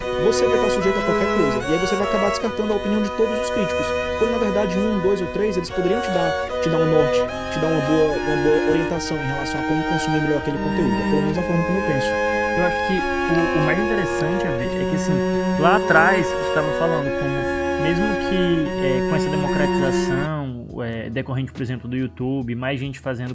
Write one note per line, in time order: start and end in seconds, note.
0.00 0.81 B3
0.00 0.83 F#4
0.00 1.62 B4
0.00 0.80 D#5
0.80 1.62 G#3
0.80 1.62 G#4
0.80 1.60 E5
1.60 2.43 A#3
1.60 8.10 F#4
1.60 2.43 C#5
1.60 2.00 F#5
2.02 2.39 E5
2.39 5.67 B4
2.39 5.63 D#5
2.45 5.67 B3
5.67 6.48 A#3
5.67 6.50 C#5
5.67 6.49 F#5
6.49 7.29 B3
6.49 7.28 B4
6.49 7.28 D#5
7.28 8.10 C4
7.28 8.09 D#5
7.28 8.90 G#5
8.10 8.92 D4
8.10 8.91 F4
8.10 11.33 A#4
8.92 12.97 D#4
8.92 10.55 D#4
8.92 10.54 G5
10.55 11.34 G3
10.55 11.35 A#5
11.33 12.96 G#3
11.33 12.95 C5
11.33 14.58 G#5
12.97 13.34 C#4
12.97 14.59 F4
12.97 20.27 C#5
13.34 13.74 C4
13.78 14.59 A#3
14.58 15.80 F#3
14.58 17.02 F#4
14.58 17.01 A#5
15.80 16.20 G#3
16.25 16.63 A#3
16.63 17.03 B3
17.03 18.63 C#4
17.03 18.66 F4
17.03 18.65 G#5
18.63 20.25 F#3
18.63 19.44 F#4
18.63 20.27 A#5
19.44 20.25 F4